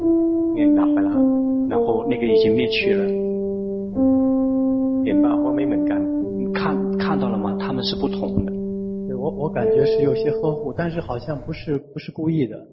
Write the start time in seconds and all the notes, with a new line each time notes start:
0.00 E4
0.55 D4
1.12 C4
1.71 A#3
2.26 A3
2.80 G3
3.95 C4
5.08 D4
6.21 G3
9.59 A3